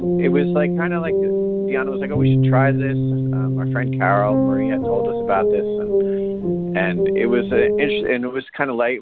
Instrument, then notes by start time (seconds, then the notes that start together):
tuba
0.00 F3
1.05 G3
2.14 C3
4.28 C4
4.81 A#3
5.35 G#3
5.88 G3
6.43 F3
6.96 G3
7.51 G#3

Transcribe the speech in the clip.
it was like kind of like Dhyana was like, oh, we should try this. Um, our friend Carol Marie had told us about this, and and it was a, and it was kind of light.